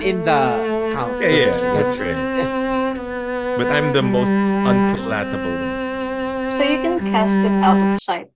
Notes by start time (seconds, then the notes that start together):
0.00 A3
0.98 B3
1.98 C4
2.95 B3
3.99 G3
4.96 C4
6.99 G3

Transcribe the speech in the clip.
in the count Yeah, so yeah, that's right. But I'm the most unpalatable one. so you can cast it out of sight,